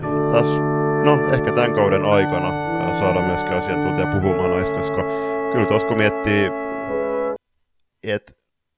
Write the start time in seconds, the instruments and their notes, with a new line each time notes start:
0.00 tuba D3, trombone A3, horn F#4, trumpet D5
2.08 trombone D4, horn A4, trumpet F#5
2.65 tuba E3
3.19 tuba F#3
3.69 tuba D3
4.21 tuba A3, trombone C#4, trumpet E5
6.87 tuba G#3, horn B4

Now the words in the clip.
Tässä, no ehkä tämän kauden aikana saada myöskin asiantuntija puhumaan näistä, koska kyllä tuossa kun miettii, että